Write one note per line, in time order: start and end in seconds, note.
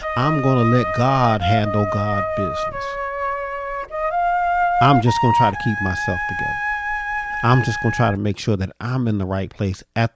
0.01 1.38 D#5
1.39 1.62 F5
1.62 2.71 D#5
2.71 3.86 C#5
3.90 4.10 D#5
4.10 5.02 F5
5.05 5.51 A#5
5.52 8.16 G#5